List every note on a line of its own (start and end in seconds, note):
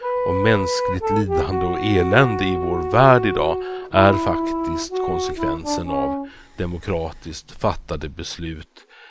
0.00 0.97 B4
0.99 1.24 A4
1.24 1.46 G4
1.46 3.88 F#4
3.89 4.86 E4
4.87 5.34 F#4
5.34 5.58 E4
5.61 5.82 D4
5.82 6.31 C#4